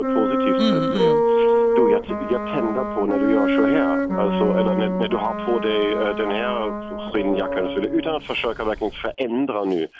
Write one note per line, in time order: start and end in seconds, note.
0.00 0.97 C4
0.97 1.99 A#3
2.07 3.06 G#3
3.06 4.08 C#4
4.09 5.08 F#3
5.08 7.11 G#3
7.13 8.14 C#3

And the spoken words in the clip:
ett positivt Mm, sätt. säga, Du, jag, jag tänder på när du gör så här. Alltså, eller när, när du har på dig eh, den här skinnjackan. så vidare, Utan att försöka verkligen förändra nu.